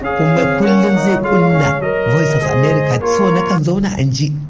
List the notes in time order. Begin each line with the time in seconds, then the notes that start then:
0.00 C#4 G#4 F5
0.07 C#5
0.35 C4
0.61 A#3 C#4 F#5
0.93 D#4
1.22 G#3 F4 F5
1.51 C#4
1.79 F#3 A#4 D#5
2.41 G#3 G#4 C5
2.98 A#3 F4 A#4 C#5